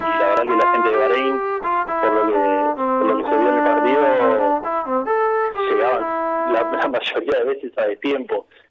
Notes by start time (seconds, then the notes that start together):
0.00 E4
0.47 F4
0.92 G4
1.63 F4
1.87 E4
2.32 D4
2.76 C4
3.26 D4
4.18 C4
4.38 D4
4.64 E4
4.85 C4
5.05 A4
5.54 G4
5.99 E4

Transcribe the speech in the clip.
Y la verdad que la gente de Bahrein, por lo que por lo que se vio en el partido, llegaban la, la mayoría de veces a destiempo.